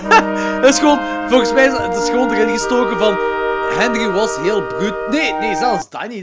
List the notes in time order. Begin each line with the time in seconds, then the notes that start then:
0.00 G3 D#4 A#4 D#5
0.66 G#3 C5 F5
1.31 A#3 A#4
1.95 D4
2.58 D#3 G4 D#5
5.17 D#4 G5